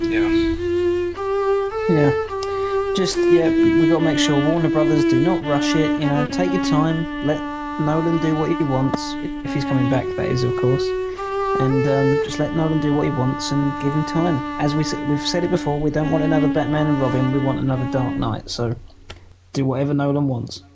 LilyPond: \new Staff \with { instrumentName = "viola" } { \time 4/4 \tempo 4 = 105 e'4 f'4 g'4 a'4 | g'4. f'8 e'4 d'4 | e'4. d'4 cis'16 b16 cis'4 | d'1~ |
d'8 cis'4 fis'2 g'8~ | g'8 a'4 d'2~ d'8~ | d'1 | cis'4 d'2 cis'4 | }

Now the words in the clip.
Yeah. Yeah. Just yeah, we got to make sure Warner Brothers do not rush it. You know, take your time. Let Nolan do what he wants, if he's coming back, that is, of course. And um, just let Nolan do what he wants and give him time. As we we've said it before, we don't want another Batman and Robin. We want another Dark Knight. So do whatever Nolan wants.